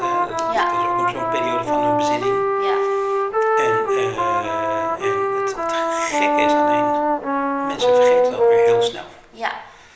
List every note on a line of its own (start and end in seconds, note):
0.00 0.28 F4
0.28 0.56 E4
0.57 1.13 F4
1.13 1.65 E4
1.65 2.20 D4
2.20 3.31 G4
3.32 3.85 A4
3.85 4.13 G4
4.17 4.43 F4
4.43 4.99 E4
4.99 5.55 G4
5.56 6.10 E4
6.10 7.21 D4
7.22 7.78 C#4
7.80 8.35 B3
8.35 8.91 A#3